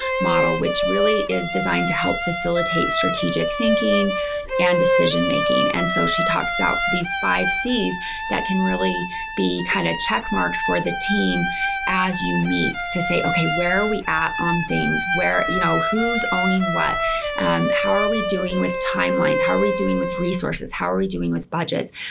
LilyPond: \new Staff \with { instrumentName = "violin" } { \time 4/4 \tempo 4 = 94 c''4 d''4 f''2 | e''4 d''2 c''4 | d''4 e''4 f''4 g''4 | a''2. ais''4 |
a''4 g''2 a''8 g''8 | f''2 a''4 g''4 | e''4 f''4 e''4 d''4~ | d''4 c''2. | }